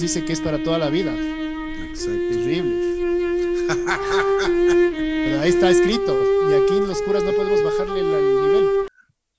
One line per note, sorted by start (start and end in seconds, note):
0.00 1.97 D#4
1.99 3.95 F4
3.95 4.44 G4
4.44 4.92 F4
4.92 5.41 D#4
5.43 5.91 F4
5.91 6.89 G4
6.91 7.87 G#4
7.87 8.86 G4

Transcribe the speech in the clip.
dice que es para toda la vida. Exacto. Terrible. Pero ahí está escrito. Y aquí en los curas no podemos bajarle el, nivel.